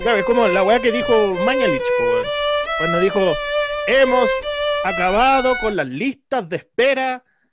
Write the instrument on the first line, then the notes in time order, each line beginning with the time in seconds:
violin
0.00 C5
0.87 D5
1.34 C5
1.78 B4
2.23 D5
2.65 E5
3.08 D5
3.97 C5
4.42 D5
4.87 E5
5.07 F#5
5.18 G5
5.30 F#5